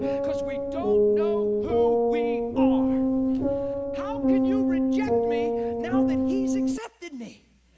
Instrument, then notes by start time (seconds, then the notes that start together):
tuba
0.00 C#4
0.81 G#3
1.69 A#3
2.55 C4
3.41 C#4
4.21 C4
5.07 A#3
5.90 C4